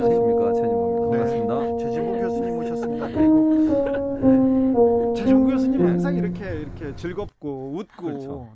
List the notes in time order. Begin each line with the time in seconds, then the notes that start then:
0.00 A#3
3.15 D#4
3.68 C#4
4.21 C4
4.73 A#3
5.25 C4
5.77 F3